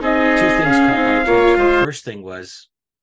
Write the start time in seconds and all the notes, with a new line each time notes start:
0.00 C4 D#4 G#4 D#5
0.63 C#4 F5
0.91 C4 D#4
1.26 A#3 F4 C#5
1.57 G#3 C5